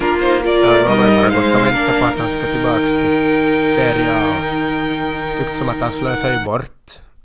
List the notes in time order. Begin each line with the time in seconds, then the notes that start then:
0.00 A#3 D4 F4 A#4
0.20 D#4 C5
0.42 F4 A#4 D5
0.64 A3
0.87 G3 D#4 D#5
1.29 G#3 C5 F5
1.71 A#3 D4 A#4
2.15 D#3 D#4 G5
6.06 F#5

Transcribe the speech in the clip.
Ja, nu har man ju bara gått och väntat på att han ska tillbaks till Serie A och tyckt som att han slösar ju bort